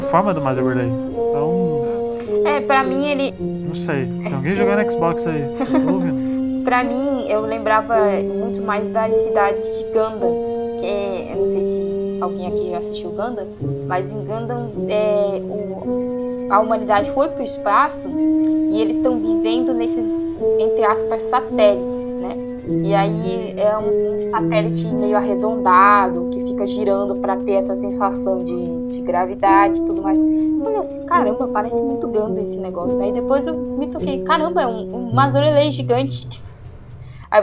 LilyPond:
\new Staff \with { instrumentName = "tuba" } { \time 4/4 \tempo 4 = 53 cis'8 c'8 ais4 gis8 fis8 f4 | ais4 c'4 cis'4 g4 | a4 ais4 g4 gis4 | cis4 fis4 b4 cis'4 |
dis'4 e'4 a4 b4 | e8 fis8 gis8 e8 b2~ | b2 e'8 dis'8 cis'8 b8 | ais8 fis8 b4 fis4 b,4 | }